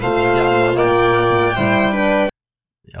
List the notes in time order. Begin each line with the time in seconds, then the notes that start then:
0.00 A3 F4 C5 F5
0.75 A#3 D5 G5
1.55 G3 E4 C5
1.92 D4 B4